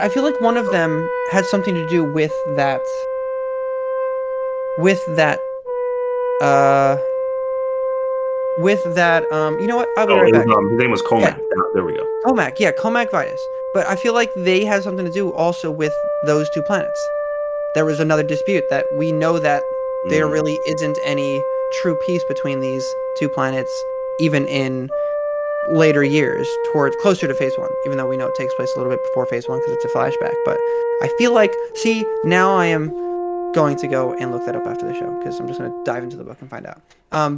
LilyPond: \new Staff \with { instrumentName = "horn" } { \time 4/4 \tempo 4 = 53 b'2 c''2~ | c''4 b'4 c''2 | ais'2 a'4 c''4~ | c''2 d''2 |
c''1~ | c''2 d''4 ais'4 | c''2 ais'2 | a'4 f'2. | }